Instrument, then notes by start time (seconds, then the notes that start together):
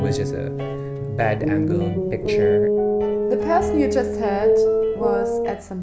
tuba
0.00 C#3
1.41 D#3
1.68 F3
1.94 F#3
2.24 G#3
4.41 A3
4.99 A#3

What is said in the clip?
was just a bad angled picture. The person you just heard was Edson